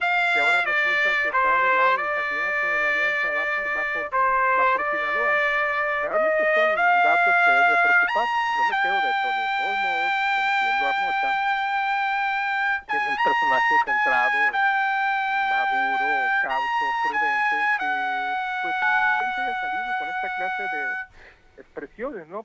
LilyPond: \new Staff \with { instrumentName = "trumpet" } { \time 4/4 \tempo 4 = 91 f''4 d''4 c''4 d''4~ | d''2~ d''16 c''4 d''8.~ | d''4~ d''16 dis''4 f''4.~ f''16~ | f''16 ais''4 g''2~ g''8.~ |
g''2.~ g''8 gis''8 | ais''4 gis''4 g''2~ | g''4 ais''4 gis''4 fis''4~ | fis''1 | }